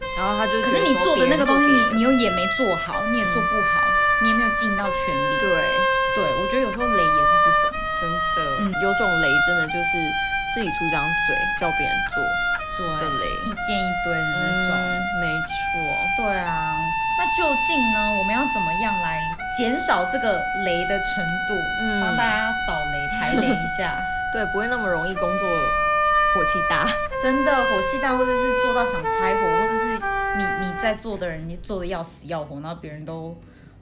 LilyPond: \new Staff \with { instrumentName = "oboe" } { \time 4/4 \tempo 4 = 62 c''4. d''8 e''4 d''4~ | d''4 c''2 d''4 | dis''4 f''4 g''4 gis''4 | g''8 f''8 dis''4 f''2 |
g''4 a''2. | fis''1~ | fis''2 d''2 | c''4 b'4 a'4 g'4 | }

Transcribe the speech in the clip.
然后他就可是你做的那个东西，你你又也没做好，你也做不好。你也没有尽到全力。对，对我觉得有时候雷也是这种，真的，嗯，有种雷真的就是自己出张嘴叫别人做，对的雷，一件一堆的那种，没错。对啊，那究竟呢，我们要怎么样来减少这个雷的程度？嗯，帮大家扫雷排雷一下， 对，不会那么容易工作火气大，真的火气大，或者是做到想拆火，或者是你你在做的人，你做的要死要活，然后别人都。